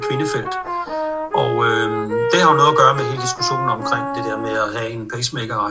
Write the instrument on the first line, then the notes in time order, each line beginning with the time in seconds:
trombone
0.00 G#4
0.44 F#4
0.66 F4
0.88 D#4
1.30 G#4
2.09 A#4
2.94 G#4
3.16 F#4
3.38 F4
3.78 C#4